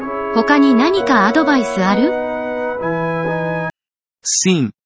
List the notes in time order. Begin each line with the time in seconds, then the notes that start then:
0.00 C#4 E4 G#4 C#5
0.94 A#3 C#5 F#5
1.83 B3 D#4 B4
2.79 E3 E4 G#5
3.27 D#4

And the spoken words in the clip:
他に何かアドバイスある Sim,